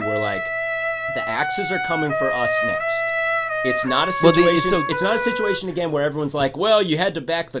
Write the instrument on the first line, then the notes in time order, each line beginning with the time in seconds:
trumpet
0.00 E5
1.37 F#5
2.09 D#5
2.79 E5
3.49 D#5
3.86 C#5
4.91 B4